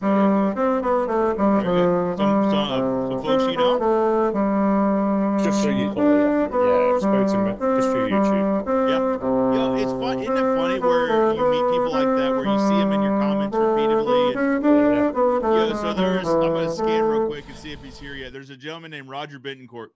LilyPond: \new Staff \with { instrumentName = "bassoon" } { \time 4/4 \tempo 4 = 111 g4 c'8 b8 a8 g8 f4 | g4 c4 c'8 b8 a4 | g2. d'4 | b4 g4 c'4 g4 |
c'4 c2 c'4 | b8 a8 b4 c'4 g4~ | g4 a4 b8 cis'8 d'4 | b8 a8 gis8 fis8 e4 a4 | }